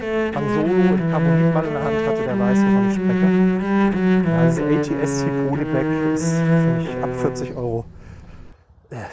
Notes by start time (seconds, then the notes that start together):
0.00 A3
0.35 G#3
0.65 F#3
0.98 E3
1.64 A3
2.29 G3
2.94 F#3
3.60 G3
3.93 F#3
4.24 E3
4.59 D3
4.87 C#3
5.56 D#3
6.20 E3
6.87 B2